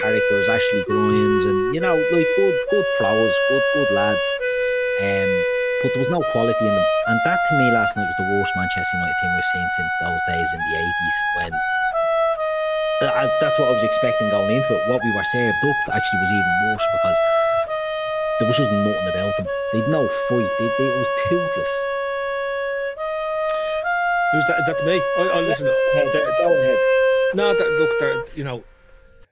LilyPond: \new Staff \with { instrumentName = "clarinet" } { \time 4/4 \tempo 4 = 68 b'4 fis'4 b'4 cis''4~ | cis''4 b'2 dis''4 | f''4 fis''2. | gis''4 fis''8 e''8 dis''2~ |
dis''4 gis''4 fis''4 e''4 | dis''2 cis''2~ | cis''2 dis''4 f''4 | cis''4 c''8 cis''16 dis''16 c''4 ais'4 | }